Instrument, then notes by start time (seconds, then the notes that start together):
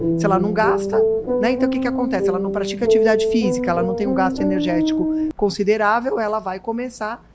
tuba
0.00 E3
0.31 F3
0.62 G3
0.91 A3
1.26 B3
1.57 C4
2.18 G3
2.83 A3
3.41 B3
3.76 A#3
4.03 C4
4.37 D4
4.66 D#4